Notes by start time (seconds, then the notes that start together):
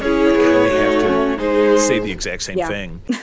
0.00 C#4 E4 G#4 C#5
0.35 B3
0.69 A3 D#4 F#4
1.07 C#4
1.36 G#3 D#4 G#4 C5